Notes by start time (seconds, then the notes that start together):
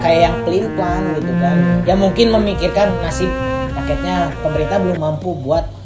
0.00 A#3
0.63 D#3
1.22 F3
1.86 A#2
2.46 A#3
3.10 C4
3.70 C#4
4.32 A#3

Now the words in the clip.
kayak yang pelin plan gitu kan. Ya mungkin memikirkan nasib rakyatnya pemerintah belum mampu buat